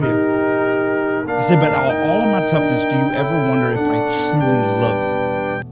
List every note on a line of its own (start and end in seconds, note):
0.00 1.25 D#4
0.00 1.26 D#4
0.00 1.24 G4
0.00 1.26 A#4
1.24 1.88 A#3
1.24 1.87 D4
1.24 3.11 A#4
1.24 1.89 F5
1.87 3.12 D#4
1.87 2.51 D#4
1.87 3.75 G5
2.55 3.14 D4
3.14 3.77 C#4
3.14 3.73 E4
3.14 4.40 A4
3.73 5.61 D4
3.73 4.40 D4
3.73 4.38 F#5
4.40 5.62 G3
4.40 5.62 B4
4.40 5.62 G5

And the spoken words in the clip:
yeah. I said, But all of my toughness, do you ever wonder if I truly love you?